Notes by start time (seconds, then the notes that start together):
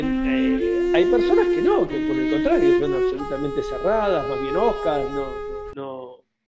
0.00 C4
0.59 F4
1.89 D#4
2.50 F4
2.83 F#4
3.18 G#4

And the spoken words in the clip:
eh, hay personas que no, que por el contrario son absolutamente cerradas, más bien oscas, no, no,